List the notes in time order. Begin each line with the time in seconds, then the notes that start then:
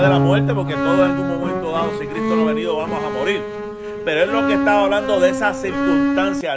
0.00 C#3
0.71 C#4
1.42 F#3
1.80 G#3
2.15 A3
2.86 G#3
4.26 C#4
4.97 C4
5.70 C#4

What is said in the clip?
de la muerte porque todos en algún momento dado, si Cristo no ha venido, vamos a morir. Pero es lo que estaba hablando de esa circunstancia,